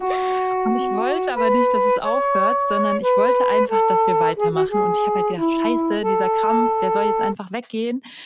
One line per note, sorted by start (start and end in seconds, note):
0.00 1.33 F#4
1.34 2.00 B4
2.02 3.01 C#5
3.01 3.67 B4
3.67 4.34 A4
4.36 4.51 G#4
4.51 4.67 F#4
4.68 5.34 G#4
5.34 6.00 E4
6.00 7.33 A4